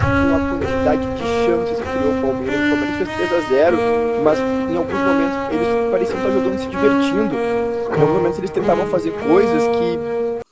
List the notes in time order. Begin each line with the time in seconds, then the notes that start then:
0.00 C#4
0.63 C4
1.20 A#3
1.85 C4
2.47 D4
3.05 D#4
3.67 A#3
4.29 C4
4.91 C#4
5.50 A#3
6.12 C4
6.73 C#4
7.31 A#3
7.96 D#3
8.62 G#3
9.20 A#3